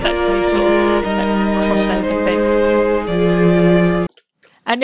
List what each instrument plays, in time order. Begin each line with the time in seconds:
0.00 cello A#3, viola F4, violin A#4 D5
0.51 cello G#3
1.03 cello G3, viola D#4, violin D#5
2.01 cello G#3, violin C5
2.08 violin G#4
3.06 cello F3, viola F4, violin D5